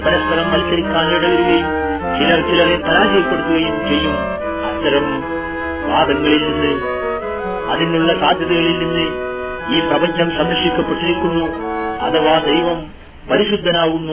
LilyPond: <<
  \new Staff \with { instrumentName = "flute" } { \time 4/4 \tempo 4 = 150 c''4 d''4 dis''4 f''4 | g''4 f''4 c''4 d''4 | e''2 d''2 | c''4 b'2 e''4~ |
e''4 dis''4 e''8 fis''8 cis''4~ | cis''4 dis''2. | gis''2 fis''4 gis''4~ | gis''4 fis''2 gis''4 | }
  \new Staff \with { instrumentName = "oboe" } { \time 4/4 gis'2 ais'2~ | ais'4 a'8 b'8 c''4 g'4~ | g'4 c''2 b'4 | a'4 gis'2 ais'8 b'8 |
cis''2 b'2 | ais'4 b'2.~ | b'1~ | b'8 cis''16 dis''16 cis''4 b'2 | }
  \new Staff \with { instrumentName = "clarinet" } { \time 4/4 dis'4 f'4 dis'4. d'8 | dis'8 d'8 c'4 f'8 dis'8 d'4 | c'8 d'8 e'4 a4 e'4~ | e'2. g'4 |
fis'2 gis'2 | fis'1 | e'2 dis'4 e'4~ | e'2 dis'4 b4 | }
  \new Staff \with { instrumentName = "bassoon" } { \time 4/4 gis4 g8 f8 g8 dis8 ais4 | dis4 f8 g8 a4 b4 | c'8 b8 a8 g8 fis4 gis4 | a4 e4 e'8 d'8 cis'8 b8 |
ais4 b8 ais8 gis8 fis8 e4 | fis4 b,2. | e2 b4 gis8 fis8 | e4 a4 b4 e4 | }
>>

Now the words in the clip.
പരസ്പരം മത്സരിക്കാൻ ഇടവരുകയും ചിലർ ചിലരെ പരാജയപ്പെടുത്തുകയും ചെയ്യും. അത്തരം വാദങ്ങളിൽ നിന്ന് അതിനുള്ള സാധ്യതകളിൽ നിന്ന് ഈ പ്രപഞ്ചം സംരക്ഷിക്കപ്പെട്ടിരിക്കുന്നു. അഥവാ ദൈവം പരിശുദ്ധനാകുന്നു